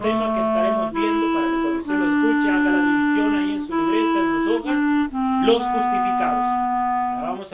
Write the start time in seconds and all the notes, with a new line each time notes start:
0.00 A3
0.92 E4
1.85 D4
3.68 E4
4.62 D4
5.09 C4
5.55 B3